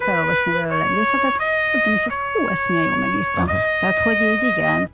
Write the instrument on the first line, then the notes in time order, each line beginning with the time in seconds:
trumpet
0.00 B4
0.70 C#5
1.39 D#5
2.09 C#5
3.46 D#5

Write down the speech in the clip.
felolvasni belőle egy részletet, és mondtam is, hogy hú, ezt milyen jó megírtam. Aha. Tehát, hogy így igen.